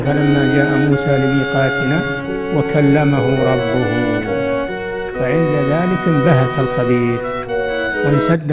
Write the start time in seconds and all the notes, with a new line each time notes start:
0.00 C4 D#4 G#4 F#5
0.91 C#4 F5
1.78 C#3
2.23 F#3 A4 F#5
3.12 G#3 B4
3.34 A#3 F#4 C#5
3.58 E4
3.77 B3 D4 B4
4.25 A#3 C#4 C#5
4.67 F#3 F#4 A#4
5.13 B3 B4 D#5
7.22 E5
7.47 A#3 C#5 F#5
7.68 E4
7.90 G#3 D#4 B4
8.12 E5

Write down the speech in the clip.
فلما جاء موسى لميقاتنا وكلمه ربه؟ فعند ذلك انبهت الخبيث وانسد